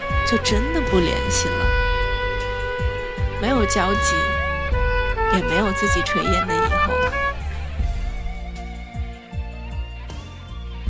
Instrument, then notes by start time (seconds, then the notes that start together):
oboe
0.00 C#5
0.42 B4
3.44 C#5
4.72 B4
5.16 A4
5.41 B4
5.64 C#5
6.07 D5
6.23 E5
6.47 A4
6.70 D5
6.88 B4
7.11 C#5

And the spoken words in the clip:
就真的不联系了。没有交集，也没有自己垂涎的以后。